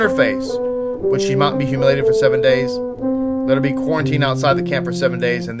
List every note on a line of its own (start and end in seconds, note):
0.02 0.48 C4
0.48 0.98 B3
1.01 1.50 G3
1.50 1.75 C4
1.76 1.99 B3
1.99 2.47 A3
2.47 2.97 B3
3.00 3.98 C4
3.98 4.48 C3
4.49 5.49 F3